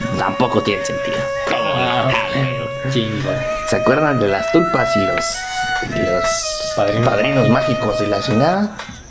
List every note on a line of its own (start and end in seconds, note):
0.00 3.21 C#5
3.24 4.28 D#5
4.28 5.34 E5
5.34 5.87 F#5
5.91 6.42 E5
6.42 8.55 D#5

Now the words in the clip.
tampoco tienen sentido. ¿Cómo no? Ah, Ah, chingón. ¿Se acuerdan de las tulpas y los, y los Padrinos padrinos, mágicos y la chingada?